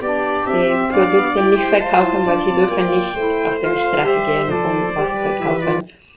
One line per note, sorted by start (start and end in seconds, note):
0.00 0.45 B3
0.00 0.65 D4
0.00 0.90 G4
0.00 0.46 D5
0.45 0.90 C4
0.45 0.90 E5
0.65 1.09 C4
0.91 1.36 D4
0.91 1.56 D5
0.91 1.35 F5
1.12 1.34 B3
1.36 1.80 E4
1.36 1.78 G4
1.36 1.79 G5
1.56 2.23 C5
1.78 3.13 F4
1.78 2.00 F4
1.78 2.69 A5
2.00 2.23 E4
2.25 2.47 D4
2.25 3.14 D5
2.47 2.68 C4
2.68 3.13 A#3
2.68 3.59 G5
3.14 4.01 A3
3.14 3.59 E4
3.14 5.15 C5
3.59 4.02 F4
3.59 4.05 F5
4.01 4.46 G3
4.01 4.47 G4
4.01 4.50 E5
4.47 4.91 F3
4.47 4.92 A4
4.47 5.39 D5
4.97 5.38 G3
4.97 5.60 G4
5.15 5.81 B4
5.38 5.81 E3
5.38 5.61 E5
5.60 5.81 F4
5.60 5.81 D5